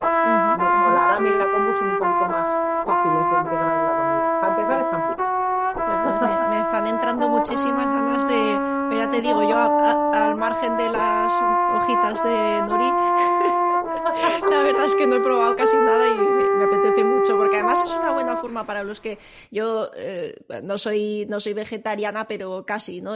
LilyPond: \new Staff \with { instrumentName = "trombone" } { \time 4/4 \tempo 4 = 104 e'4 f'4 g'4. f'8 | e'4 f'4 e'2~ | e'4 fis'4 e'2~ | e'8 d'8 cis'2. |
d'2 e'4 f'4~ | f'4 e'4 f'2 | e'4 g'2 a'4 | g'2~ g'8 f'8 e'4 | }